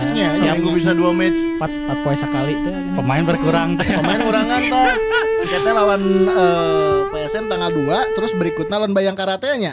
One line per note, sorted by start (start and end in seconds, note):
0.00 0.53 D4
0.53 1.62 E4
1.66 2.72 D4
2.72 3.81 C#4
3.84 4.92 D4
4.92 5.44 A4
5.44 5.99 G4
6.01 6.55 F#4
6.55 7.09 G4
7.09 8.73 A4